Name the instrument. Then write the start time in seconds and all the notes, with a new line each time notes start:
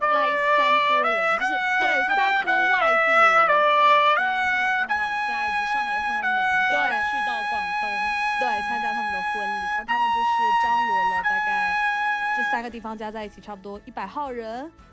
trumpet
0.00 D5
1.03 E5
1.40 F#5
2.09 G5
2.46 F#5
2.81 E5
3.47 D5
4.16 F#5
4.88 G#5
6.23 F#5
6.90 G#5
9.87 A#5
11.23 G#5